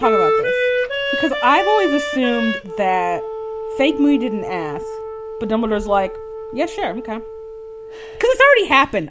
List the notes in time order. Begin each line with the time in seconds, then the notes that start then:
0.01 A4
0.43 B4
0.89 C#5
1.31 D5
2.22 C#5
2.61 A4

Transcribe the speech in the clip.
talk about this because I've always assumed that Fake Moody didn't ask, but Dumbledore's like, "Yeah, sure, okay," because it's already happened.